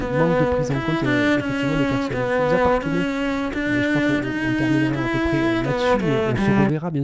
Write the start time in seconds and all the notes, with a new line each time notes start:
0.00 B3
0.73 E4
1.04 D4
1.40 C#4
2.13 B3
2.81 C#4
3.53 D4
4.23 D#4
4.94 E4
5.64 B3
6.00 A3
6.37 G3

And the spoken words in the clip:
de, manque de prise en compte euh, effectivement des personnes. Vous, vous appartenez, et je crois qu'on on terminera à peu près là-dessus, mais on se reverra bien